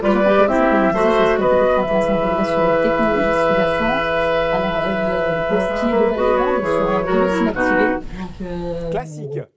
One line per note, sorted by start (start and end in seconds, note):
0.00 0.45 G3
0.00 0.23 F4
0.00 0.48 B4
0.00 0.47 D5
0.25 0.48 G4
0.46 0.91 C4
0.46 0.93 E4
0.46 0.93 G4
0.46 1.38 E5
0.93 1.38 A3
0.93 1.84 F#4
0.93 1.39 C5
1.39 1.86 B3
1.39 7.05 B4
1.39 1.81 D#5
1.81 5.48 E3
1.81 6.15 G#4
1.81 6.13 E5
5.48 5.68 F#3
5.68 5.90 G#3
5.90 6.12 A#3
6.15 6.61 B3
6.15 6.60 F#4
6.15 6.36 D#5
6.36 7.50 C#5
6.61 7.07 E3
6.61 7.04 G#4
7.04 7.53 F#3
7.04 7.27 F#4
7.04 7.51 A#4
7.29 7.52 E4
7.53 7.98 B2
7.53 7.99 D#4
7.53 8.00 F#4
7.53 8.00 B4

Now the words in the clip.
déjà pour commencer, comme vous le disiez, ce serait peut-être intéressant de revenir sur les technologies sous-jacentes. Alors pour ce qui est de Valneva, on est sur un virus inactivé, donc classique.